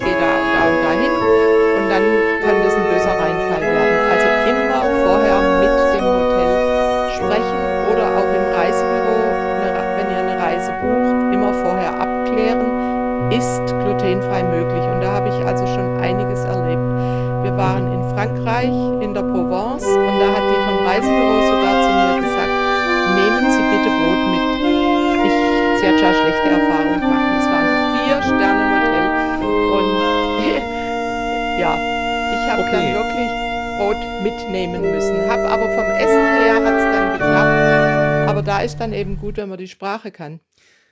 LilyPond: <<
  \new Staff \with { instrumentName = "violin" } { \time 4/4 \tempo 4 = 50 cis''2 dis''4 e''4 | cis''4 dis''4 cis''2~ | cis''4 d''2.~ | d''1~ |
d''4. dis''8 f''8 g''4.~ | g''8 f''4 g''2~ g''8~ | g''4 f''2.~ | f''4 e''2 d''4 | }
  \new Staff \with { instrumentName = "oboe" } { \time 4/4 gis'4 a'2 gis'4 | fis'1~ | fis'1~ | fis'1~ |
fis'8 b'4 c''4 d''4 c''8~ | c''4 ais'4. d''4 g'8~ | g'8 c''4 ais'2~ ais'8~ | ais'2 a'8 g'8 fis'4 | }
  \new Staff \with { instrumentName = "saxophone" } { \time 4/4 e'2 fis'4 b4 | cis'4 b4 ais2~ | ais4 b2.~ | b1~ |
b8 g'2~ g'8 f'8 dis'8~ | dis'8 f'4 dis'4 d'4 dis'8~ | dis'4. d'2~ d'8~ | d'2 cis'4 a4 | }
  \new Staff \with { instrumentName = "tuba" } { \time 4/4 cis'8 b8 a4 gis8 fis8 gis4 | ais4 b4 fis2~ | fis4 b2 b,4~ | b,2.~ b,8 b8~ |
b8 g4 c'4 b4 c'8~ | c'8 d'4 dis'8 d'8 c'8 b8 c'8 | ais8 gis4 ais2~ ais8~ | ais4 g4 a4 d4 | }
>>